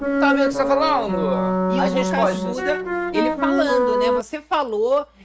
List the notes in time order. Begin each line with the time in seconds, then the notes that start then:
0.00 C#4
0.52 C#3
1.07 F#3
2.56 F#4
2.85 F4
3.13 D#4
3.36 C#4
3.66 B3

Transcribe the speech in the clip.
Tá vendo o que você tá falando? E As o Lucas respostas. Buda, ele falando, né? Você falou